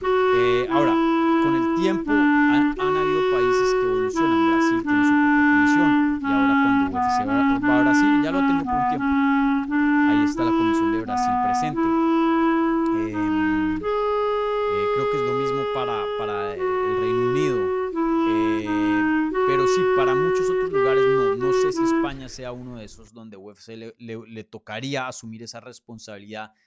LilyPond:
\new Staff \with { instrumentName = "clarinet" } { \time 4/4 \tempo 4 = 87 fis'4 e'2 d'4 | fis'2 e'4 d'4~ | d'4 cis'4 b8 cis'8 d'4 | cis'8 b8 cis'4 d'4 e'4 |
b4 e'2 dis'4 | gis'1 | fis'2 e'4 dis'4 | fis'2 g'4 fis'8 e'8 | }